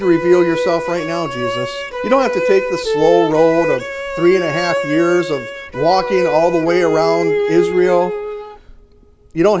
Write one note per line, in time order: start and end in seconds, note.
0.00 0.95 B4
0.96 1.91 C#5
1.91 2.84 B4
2.84 3.31 A4
3.34 3.79 B4
3.79 5.69 C#5
5.73 6.65 B4
6.65 8.56 G#4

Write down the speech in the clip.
to reveal yourself right now, Jesus. You don't have to take the slow road of three and a half years of walking all the way around Israel. You don't